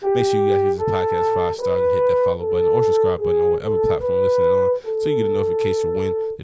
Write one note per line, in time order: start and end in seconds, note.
0.01 0.78 G4
0.78 1.58 A4
1.58 2.38 B4
2.39 3.18 A4
3.18 3.58 G#4
3.62 4.00 A4
4.00 4.80 B4
4.84 6.40 A4